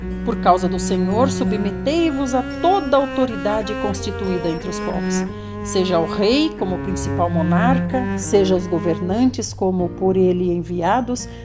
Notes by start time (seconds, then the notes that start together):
0.00 F#3
1.96 C#4
2.97 C4
3.29 C#4
3.62 C4
3.95 A#3
4.61 G#3
4.93 F#3
5.26 G#3
6.59 C#3
7.23 F3
7.90 G3
8.23 D#3
8.58 G#3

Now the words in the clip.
Por causa do Senhor, submetei-vos a toda autoridade constituída entre os povos seja o rei como principal monarca, seja os governantes como por ele enviados